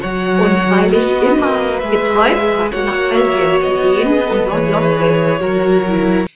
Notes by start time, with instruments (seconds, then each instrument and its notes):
0.00 cello F#3, viola F#4, violin C#5 F#5
0.91 cello B3, violin B4 D#5
1.37 cello A#3
1.79 cello G#3, viola G#4, violin E5
2.71 cello A#3, viola F#4, violin C#5 F#5
3.14 violin E5
3.61 cello B3, violin D#5
4.05 viola G#4, violin B4
4.26 viola A4
4.49 cello E3, viola G#4, violin C#5
5.39 cello F#3, viola F#4, violin A#4
5.88 viola E4